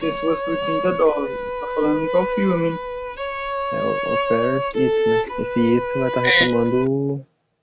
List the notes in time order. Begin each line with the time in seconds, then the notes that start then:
0.00 C#5
1.07 B4
3.16 C#5
4.73 A4
5.28 B4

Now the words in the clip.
pessoas por 30 dólares. Tá falando que é o filme. né? É o, o Ferris It, né? Esse It vai estar retomando o-